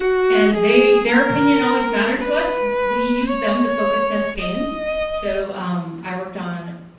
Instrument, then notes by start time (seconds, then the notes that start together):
violin
0.00 F#4
0.54 G#4
1.08 A#4
2.20 B4
3.26 C#5
4.38 D#5